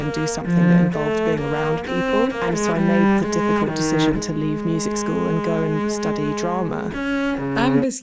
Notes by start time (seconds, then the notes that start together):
0.00 A#3
0.46 F3
0.93 A3
1.38 A#3
1.87 C4
2.31 A#3
2.52 G#3
2.76 G3
3.22 G#3
3.67 D#3
4.13 G#3
6.94 C#4
7.38 C#3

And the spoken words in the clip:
and do something that involved being around people. And so I made the difficult decision to leave music school and go and study drama. Amber's